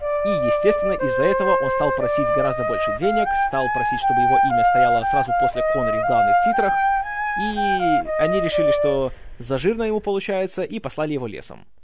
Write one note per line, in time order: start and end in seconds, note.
0.00 0.99 D5
0.99 1.99 C5
1.99 2.48 D5
2.48 2.98 D#5
3.01 3.25 F5
3.25 3.50 G5
3.50 4.01 G#5
4.01 4.49 G5
4.49 5.00 F5
5.00 5.26 G5
5.27 5.52 F5
5.53 6.03 D#5
6.03 6.52 F5
6.52 7.02 G5
7.02 7.52 G#5
7.55 7.79 G5
7.79 8.04 F5
8.04 8.51 D#5
8.51 9.01 D5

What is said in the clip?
и, естественно, из-за этого он стал просить гораздо больше денег, стал просить, чтобы его имя стояло сразу после Коннери в главных титрах, и они решили, что зажирно ему получается, и послали его лесом.